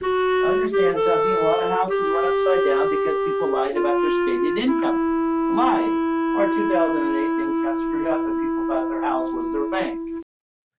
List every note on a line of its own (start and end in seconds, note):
0.01 0.70 F#4
0.70 0.93 G4
0.93 1.86 A4
1.87 3.72 G4
3.72 4.63 F4
4.63 10.22 E4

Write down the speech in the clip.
Understand something, a lot of houses went upside down because people lied about their stated income. Lied. Or 2008 things got screwed up and people thought their house was their bank.